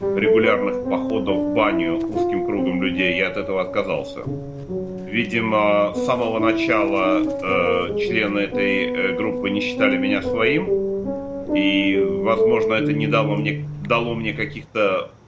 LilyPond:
\new Staff \with { instrumentName = "tuba" } { \time 4/4 \tempo 4 = 141 g8 a8 b4 c'4 d'4 | e'4 f'4 c'4 cis'4~ | cis'2 cis4 fis4~ | fis2 b4 e'4~ |
e'8 dis'8 cis'8 b8 ais8 gis8 fis4 | b2. c'4 | b8 a8 g4 cis'4 d'4 | g4 a4 d2 | }